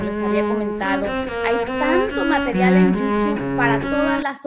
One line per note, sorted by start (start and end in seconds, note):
0.00 0.82 G#3
0.83 1.04 C#4
1.07 1.27 C4
1.27 1.67 A#3
1.67 2.09 C4
2.10 2.52 C#4
2.52 2.94 F#3
2.94 3.36 G#3
3.39 3.81 C#3
3.82 4.23 C#4